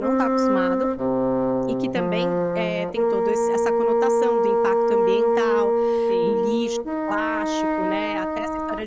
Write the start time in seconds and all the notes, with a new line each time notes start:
0.00 C4
0.97 C3
1.94 F3
2.94 A#3
6.84 D#4